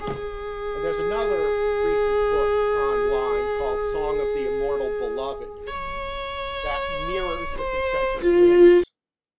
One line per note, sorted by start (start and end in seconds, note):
0.00 5.67 G#4
5.67 7.56 C#5
7.58 8.21 C5
8.21 8.84 F4